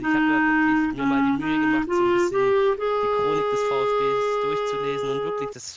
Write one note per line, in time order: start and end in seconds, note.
0.00 0.92 D#4
0.94 1.38 C#4
1.38 1.84 D#4
1.86 2.30 F4
2.30 2.77 G4
2.77 5.53 G#4